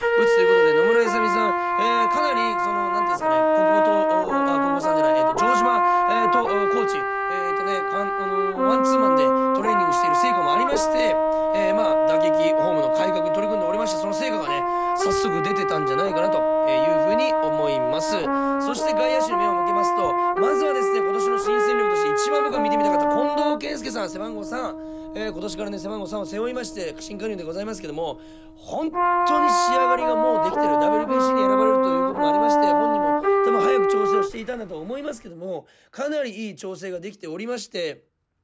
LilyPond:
\new Staff \with { instrumentName = "trombone" } { \time 4/4 \tempo 4 = 56 ais'4 f'2 dis'4 | cis'8 dis'8 f'4 g'2 | c'4 f'4 dis'2~ | dis'4. f'8 g'4 dis'4~ |
dis'4 cis'8 dis'8 f'4 g'4 | gis'4 d'4 dis'2~ | dis'2. f'4 | dis'8 d'8 c'4 d'4 g'4 | }